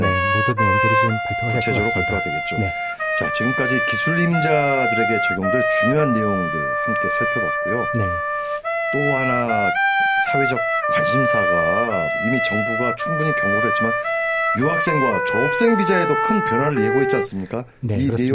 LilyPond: \new Staff \with { instrumentName = "trumpet" } { \time 4/4 \tempo 4 = 111 cis''4 c''4 f''2~ | f''4. dis''8 d''2 | f''2 dis''4 d''4~ | d''1 |
e''4. f''8 g''4 f''8 e''8 | d''2 e''2 | d''2 e''4 d''8 c''8 | b'4 a'2 g'4 | }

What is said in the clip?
네, 모든 내용들이 좀 발표가 될것 같습니다. 구체적으로 발표가 되겠죠. 네. 자, 지금까지 기술 이민자들에게 적용될 중요한 내용들 함께 살펴봤고요. 네. 또 하나 사회적 관심사가 이미 정부가 충분히 경고를 했지만 유학생과 졸업생 비자에도 큰 변화를 예고했지 않습니까? 네, 이 그렇습니다.